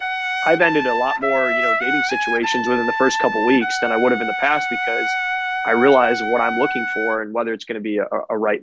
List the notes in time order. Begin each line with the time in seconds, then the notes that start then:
0.00 F#5
0.59 A5
1.21 E5
1.80 F#5
2.09 G#5
2.42 A5
3.60 F#5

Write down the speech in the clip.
I've ended a lot more, you know, dating situations within the first couple weeks than I would have in the past because I realize what I'm looking for and whether it's going to be a, a, right